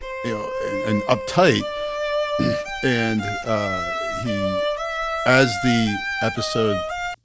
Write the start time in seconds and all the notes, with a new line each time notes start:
0.01 C5
1.59 D5
2.65 G5
3.18 F5
3.45 E5
4.26 D5
4.77 E5
5.32 F5
5.86 G5
6.36 D#5
6.89 F5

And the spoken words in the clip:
you know and, and uptight and uh, he as the episode